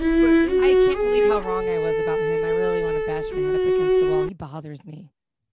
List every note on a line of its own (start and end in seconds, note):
0.00 0.47 E4
0.47 0.94 F#4
0.94 1.41 G#4
1.43 3.31 A4
3.31 4.26 F#4